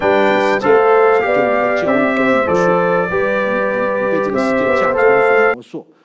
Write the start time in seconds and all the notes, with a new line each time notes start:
0.00 G3 D4 B4 G5
0.61 A3 A4 C5 F5
1.20 B3 G4 D5
1.84 C4 E5
2.14 C5
2.45 F3 A4 D5
3.09 G3 G4 B4
4.33 C4 C5 E5
4.66 B3
4.93 A3 A4 F5